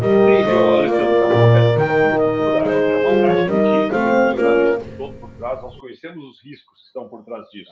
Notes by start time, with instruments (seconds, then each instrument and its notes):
0.00 double bass G3, horn G4 A#4, clarinet D#5
0.44 double bass A3, horn F4 C5
0.86 double bass A#3, horn A#4, clarinet D5
1.33 double bass A#2
1.76 double bass D#3, horn D#4, clarinet G5
2.18 clarinet D#5
2.61 double bass G#3, horn G#4, clarinet C5
3.05 double bass G3, horn F4
3.27 double bass F3, clarinet C#5
3.46 double bass G3, horn D#4 A#4, clarinet D#5
3.91 double bass A3, horn C4 C5, clarinet F5
4.35 double bass A#3, horn C#4 F4, clarinet A#4